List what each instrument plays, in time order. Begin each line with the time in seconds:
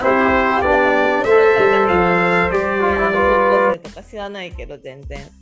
0.01 tuba C4, trombone E4, horn G4, trumpet C5
0.61 tuba B3, trombone D4, trumpet D5
1.24 tuba A3, horn C5, trumpet E5
1.30 trombone A4
1.58 tuba G3
1.88 tuba F3, trumpet F5
2.50 tuba G3, trombone G4, trumpet D5
2.80 trombone F4
2.97 trombone E4
3.13 trombone F4, horn B4